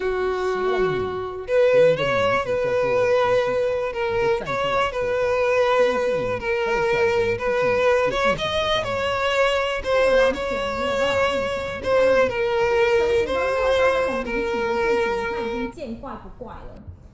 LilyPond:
\new Staff \with { instrumentName = "violin" } { \time 4/4 \tempo 4 = 122 fis'2. b'4 | cis''4 b'2. | ais'4 cis''4 b'2~ | b'4 ais'2 b'4~ |
b'8 cis''8 dis''4 cis''2 | c''4 cis''2. | c''4 ais'2 c''4~ | c''4 ais'2. | }